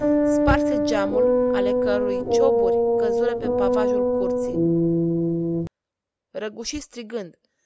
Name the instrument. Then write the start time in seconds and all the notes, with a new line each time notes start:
tuba
0.00 D4
1.11 B3
2.28 A#3
3.43 B3
4.53 E3